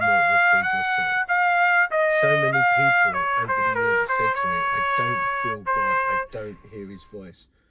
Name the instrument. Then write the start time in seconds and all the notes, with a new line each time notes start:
trumpet
0.00 F5
0.62 F#5
1.28 F5
1.91 D#5
2.52 F5
3.13 C#5
3.48 C5
3.75 A#4
4.08 C5
4.34 C#5
5.66 C5